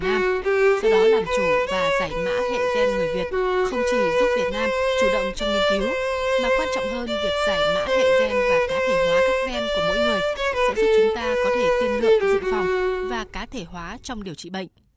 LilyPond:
\new Staff \with { instrumentName = "violin" } { \time 4/4 \tempo 4 = 145 fis'4 g'4 a'4 b'4 | cis''4 b'2. | fis'4 b'2 c''4~ | c''4 d''4 c''2~ |
c''4 d''2 c''4 | b'4 c''2 d''4~ | d''4 cis''8 b'8 a'4 b'4~ | b'4 a'8 g'8 fis'2 | }